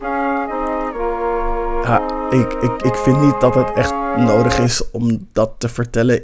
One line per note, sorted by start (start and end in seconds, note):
0.00 0.48 C#4
0.00 0.93 G#4
0.00 0.46 F5
0.46 0.93 C4
0.46 0.94 D#4
0.46 0.92 D#5
0.92 1.86 A#3
0.92 1.88 F4
0.92 1.86 A#4
0.92 1.85 C#5
1.86 2.79 C4
1.86 2.81 D#4
1.86 2.33 G#4
1.86 3.76 D#5
2.35 2.79 A#4
2.79 3.73 G#3
2.79 4.67 G#4
2.79 3.72 C5
3.72 4.67 C#4
3.72 4.19 C#5
3.72 4.67 F5
4.21 4.67 C5